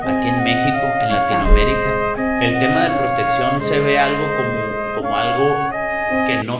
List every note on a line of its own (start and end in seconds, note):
0.00 0.73 C4
0.00 6.42 G#4
0.00 1.08 D#5
0.00 0.38 G#5
0.38 0.73 F#5
0.73 1.45 C#4
0.73 1.43 F5
1.09 1.44 C#5
1.43 2.16 G#3
1.43 2.16 C5
1.43 2.14 D#5
2.14 2.87 C4
2.14 2.87 D#5
2.14 2.49 G#5
2.52 2.87 F#5
2.87 3.59 C#4
2.87 3.59 C#5
2.87 3.58 F5
3.59 4.99 G#3
3.59 5.02 C5
3.59 5.01 D#5
4.99 6.07 C#4
4.99 5.71 C#5
4.99 5.36 F5
5.36 5.72 F#5
5.71 6.42 D#5
5.71 6.42 G#5
6.10 6.42 C4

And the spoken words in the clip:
aquí en México, en Latinoamérica. El tema de protección se ve algo como, como algo que no